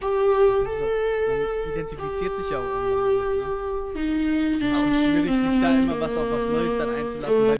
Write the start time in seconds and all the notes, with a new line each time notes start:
0.01 G4
0.65 A4
1.98 G4
3.95 D#4
4.60 D4
5.27 C4
5.90 A#3
7.26 A3